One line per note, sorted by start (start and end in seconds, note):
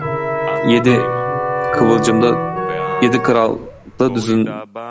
0.00 0.85 C#3
0.00 0.85 E4
0.00 0.83 A#4
0.00 0.85 E5
0.83 1.26 B2
0.83 3.41 F#4
0.83 2.52 B4
0.83 2.54 D5
1.26 1.69 C#3
1.73 2.11 D3
2.11 2.53 E3
2.53 3.38 F#3
2.53 3.37 A#4
2.53 3.39 C#5